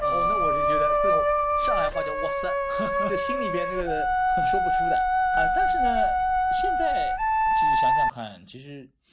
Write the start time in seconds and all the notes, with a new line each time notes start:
0.00 D5
1.93 C#5
3.84 F#5
7.17 A5